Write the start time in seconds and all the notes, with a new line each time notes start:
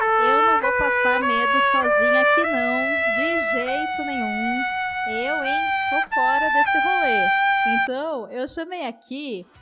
0.00 A4
0.62 B4
1.21 C#5
1.82 D5
2.43 E5
3.66 F#5
5.44 G5
6.10 A5
6.66 G5